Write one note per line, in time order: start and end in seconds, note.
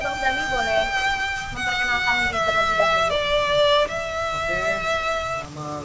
0.00 1.55 G5
1.55 2.32 F#5
2.32 3.10 E5
3.10 3.87 D5
3.88 5.44 E5